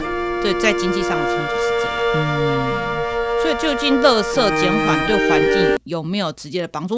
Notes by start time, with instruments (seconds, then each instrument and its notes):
0.00 cello A#3, horn F4, viola D5, oboe F5
1.46 horn A#4
4.35 cello D#3, viola D#5, oboe G5
5.06 cello D#4, horn G4, viola A#4
5.45 cello D4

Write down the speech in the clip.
对，在经济上的冲击是这样。嗯，所以究竟垃圾减缓对环境有没有直接的帮助？